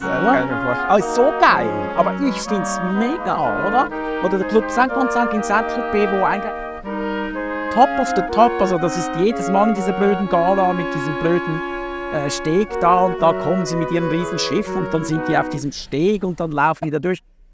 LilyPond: <<
  \new Staff \with { instrumentName = "flute" } { \time 4/4 \tempo 4 = 123 ais'4 gis'4 fis'4 gis'4 | ais'8 b'8 cis''4 b'2 | ais'4 c''4 d''4 dis''4~ | dis''2 ais'4 c''4 |
f''4 fis''2 f''4 | fis''4 gis''2.~ | gis''2 fis''4 e''4 | dis''8 cis''2~ cis''8 b'4 | }
  \new Staff \with { instrumentName = "oboe" } { \time 4/4 fis'4 f'4 dis'4 cis'4~ | cis'4 dis'2 f'4 | g'4 gis'8 g'8 f'4 g'4~ | g'2 ais'4 gis'4~ |
gis'4 cis''4 dis''4 cis''4~ | cis''1~ | cis''2. ais'4 | b'2 ais'4 fis'4 | }
  \new Staff \with { instrumentName = "clarinet" } { \time 4/4 cis'4. b8 ais4 gis4 | fis8 gis8 ais4 b8 ais8 gis4 | dis'2 ais2~ | ais2 dis'2 |
cis'8 dis'8 f'4 dis'4 gis'4 | ais'4 f'2.~ | f'2 fis'2~ | fis'4 gis'4 fis'8 e'8 dis'4 | }
  \new Staff \with { instrumentName = "bassoon" } { \time 4/4 fis4 cis4 dis4 f4 | fis4 g4 gis4 d4 | dis4 gis4 ais4 dis4~ | dis2 g4 gis4 |
cis'8 c'8 ais4 c'4 cis'4 | fis4 cis'2.~ | cis'2 ais4 fis4 | b4 e4 fis4 b,4 | }
>>